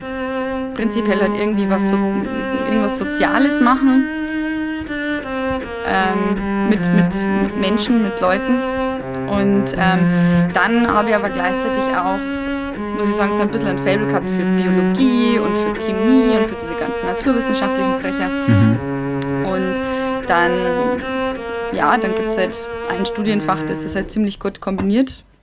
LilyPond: \new Staff \with { instrumentName = "cello" } { \time 4/4 \tempo 4 = 80 c'4 gis4 g4 c'4 | d'4 dis'4. d'8 c'8 ais8 | gis8 g8 f8 g8 gis8 ais8 c'4 | c4 f4 ais4 c'4 |
cis'4 gis4 cis4 fis4 | gis4 a4 ais4 c'4 | cis'4 cis4 c'4 b4 | c'8 ais8 a4 ais4 dis4 | }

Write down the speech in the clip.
prinzipiell halt irgendwie was, so, irgendwas Soziales machen. Ähm, mit, mit, mit Menschen, mit Leuten. Und ähm, dann habe ich aber gleichzeitig auch muss ich sagen, so ein bisschen ein Fable gehabt für Biologie und für Chemie und für diese ganzen naturwissenschaftlichen Fächer. Mhm. Und dann, ja, dann gibt es halt ein Studienfach, das ist halt ziemlich gut kombiniert,